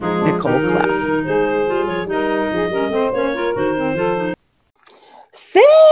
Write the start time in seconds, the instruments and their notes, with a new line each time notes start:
0.00 tuba F3, clarinet G#3 G#4, saxophone D#4
0.18 saxophone D4
0.43 tuba D#3, clarinet D#4 A#4, saxophone G4
0.62 tuba F3, saxophone G#4
0.82 tuba G3, saxophone A#4
1.03 tuba D#3
1.24 tuba G#3, saxophone G#4, clarinet C5
1.66 tuba G3, clarinet F4
1.87 tuba F3, clarinet C#5
2.04 tuba G3, clarinet D#4 D#5
2.11 saxophone A#4
2.52 tuba F3, saxophone G#4
2.69 tuba G3, clarinet C#4, saxophone A#4
2.88 tuba A3, clarinet C4, saxophone C5
3.12 tuba A#3, clarinet C#4 C#5
3.33 clarinet F4, saxophone A#4
3.53 tuba D#3, clarinet F#4 C5
3.76 clarinet C4
3.93 tuba F3, clarinet F4, saxophone A4
4.15 clarinet D#4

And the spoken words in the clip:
Nicole Clough. Sis,